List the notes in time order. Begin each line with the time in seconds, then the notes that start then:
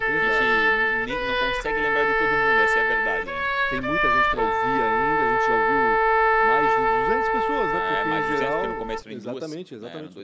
0.00 A4
1.08 B4
1.64 A4
3.26 C#5
3.82 D5
4.36 A4